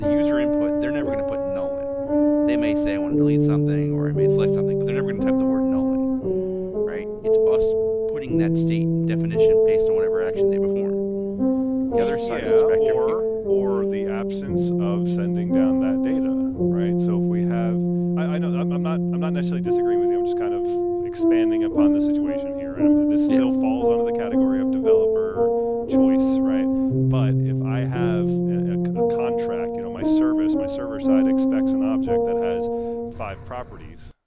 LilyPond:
\new Staff \with { instrumentName = "tuba" } { \time 4/4 \tempo 4 = 58 d'4 cis'4 d'4 d4 | g4 c'4 fis8 gis8 a4 | e4 a4 g4 c'8 ais8 | a4 g4 f4 c'4 |
f2. f'4~ | f'8 e'8 d'8 cis'8 d'8 c'8 ais8 c'8 | a8 ais8 c'4 c4 f4 | ais4 dis'8 cis'8 c'4 ais4 | }